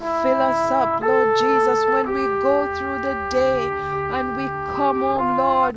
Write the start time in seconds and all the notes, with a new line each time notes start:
0.00 E4
1.01 A4
2.06 G4
5.18 F4